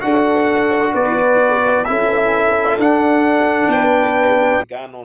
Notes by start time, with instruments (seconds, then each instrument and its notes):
0.00 tuba D4, trombone F#4, horn A4, trumpet F#5
0.93 tuba B3, horn B4, trumpet D5
1.84 tuba C#4, trombone E4, horn A4, trumpet E5
2.77 tuba D4, trombone D4, trumpet F#5
3.67 tuba B3, horn B4, trumpet G5